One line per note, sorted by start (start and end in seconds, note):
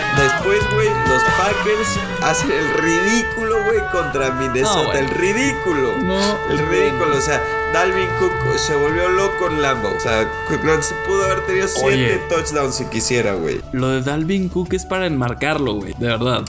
0.00 0.41 G#4
0.42 0.83 B4
0.84 1.46 A4
1.46 1.64 B4
1.64 2.06 C#5
2.08 2.47 B4
2.47 3.51 A4
3.52 3.73 G4
3.74 4.15 F#4
4.15 4.56 E4
4.59 13.34 A4